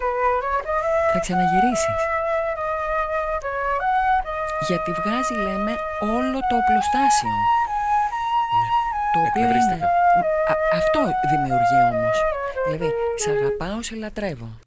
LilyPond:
\new Staff \with { instrumentName = "flute" } { \time 4/4 \tempo 4 = 141 b'4 cis''8 dis''8 e''4 fis''4 | e''2 dis''2 | cis''4 fis''4 dis''2~ | dis''2. fis''4 |
gis''4 ais''4 gis''4 ais''4~ | ais''4 gis''4 fis''4 f''4 | dis''2 fis''4 f''4 | dis''4 cis''8 c''8 ais'4 gis'4 | }